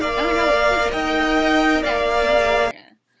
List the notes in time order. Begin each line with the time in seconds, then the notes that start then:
0.00 A#3 A#4 D5 F5
0.92 D#4 D#5 G5
1.82 A#3 D5 F5
2.29 G#4